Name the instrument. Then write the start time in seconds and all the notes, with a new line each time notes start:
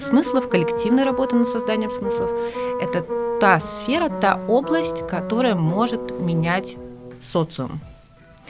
bassoon
0.00 C#4
0.22 B3
0.49 A#3
0.99 B3
2.02 A#3
2.52 B3
3.07 A#3
3.57 G#3
4.07 F#3
4.61 E3
5.11 F#3
5.61 B2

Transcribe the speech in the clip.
смыслов, коллективной работы над созданием смыслов. Это та сфера, та область, которая может менять социум.